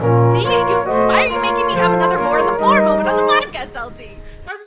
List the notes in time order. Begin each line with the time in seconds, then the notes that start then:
0.00 A#2 C#4 F4 A#4
0.43 A#3 F4 A#4 C#5
0.85 A3 F#4 C5 D#5
1.29 A#3 F4 A#4 C#5
1.73 F3 A4 C5
2.15 A#3 A#4 C#5
2.37 G#3
2.58 G3 D#4 D#5
3.02 G#3 G#4 C5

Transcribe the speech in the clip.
See, you why are you making me have another bore on the floor moment on the podcast, LT? i'm